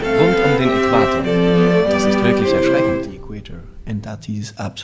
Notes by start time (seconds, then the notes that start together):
0.00 A3 C4 A4 F5
0.34 B3
0.59 C4 G4 E5
1.23 F3 A4 D5
1.55 B3
1.71 A3
1.83 G3 B3 G4
2.43 C3 E4 C5